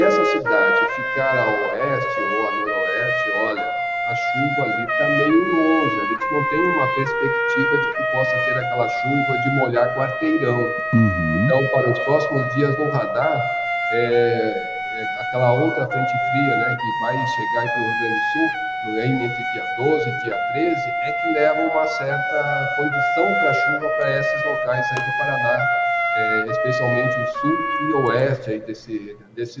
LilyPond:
\new Staff \with { instrumentName = "trumpet" } { \time 4/4 \tempo 4 = 68 gis'8 ais'8 c''4 cis''4 dis''4 | f''4. dis''8 cis''4 c''4 | ais'4 dis''8. f''4~ f''16 dis''4~ | dis''2. f''4 |
fis''2 f''4 ais''4 | gis''4 fis''2 f''4~ | f''4 fis''4 f''4 dis''4 | gis''4 f''4 dis''4 cis''4 | }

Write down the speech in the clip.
essa cidade ficar a oeste ou a noroeste, olha, a chuva ali está meio longe, a gente não tem uma perspectiva de que possa ter aquela chuva de molhar quarteirão. Uhum. Então, para os próximos dias no radar, é, é aquela outra frente fria né, que vai chegar para o Rio Grande do Sul, entre dia 12 e dia 13, é que leva uma certa condição para chuva para esses locais aí do Paraná, é, especialmente o sul e oeste aí desse, desse